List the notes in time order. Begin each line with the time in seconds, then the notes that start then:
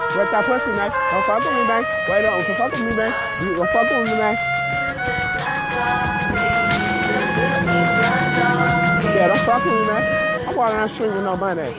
0.00 A#4
0.92 C5
1.35 C#5
1.80 D#5
2.70 C#5
3.61 D#5
4.05 F5
4.96 F#5
5.44 G#5
6.33 F5
6.77 F#5
7.19 G#5
7.65 F5
8.10 F#5
8.58 F5
9.04 D#5
9.48 C#5
9.93 D#5